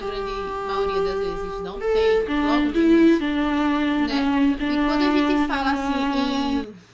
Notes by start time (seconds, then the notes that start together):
0.01 G4
1.80 A4
2.27 D4
2.74 E4
3.20 D4
4.09 C#4
4.60 D4
5.48 C#4